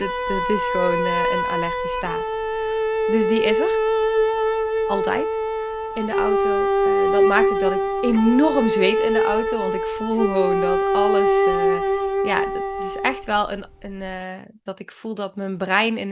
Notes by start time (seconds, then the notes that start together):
0.00 B4
2.05 A4
6.10 G4
8.15 A4
10.16 G4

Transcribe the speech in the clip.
dat, is gewoon uh, een alerte staat. Dus die is er. Altijd. In de auto. Uh, dat maakt ook dat ik enorm zweet in de auto. Want ik voel gewoon dat alles uh, ja, het is echt wel een, een uh, dat ik voel dat mijn brein in